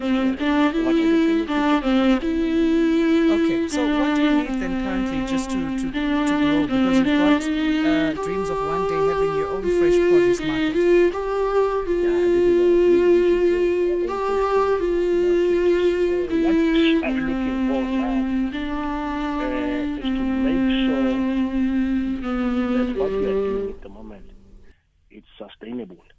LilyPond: \new Staff \with { instrumentName = "viola" } { \time 4/4 \tempo 4 = 81 c'8 d'8 e'4 d'8 c'8 e'4~ | e'4 d'4 c'2 | d'4 c'8 d'8 dis'4 g'4~ | g'4 f'4 dis'8 f'8 g'4 |
f'2. g'4 | f'2 e'4 c'4~ | c'4 d'2 c'4~ | c'2 b4 g4 | }